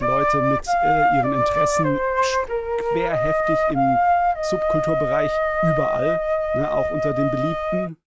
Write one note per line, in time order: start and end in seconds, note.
0.00 0.61 D5
0.66 1.23 F5
1.23 1.83 D5
1.83 2.45 C5
2.48 3.10 A#4
3.10 3.71 D#5
3.73 4.34 F5
4.34 7.88 D#5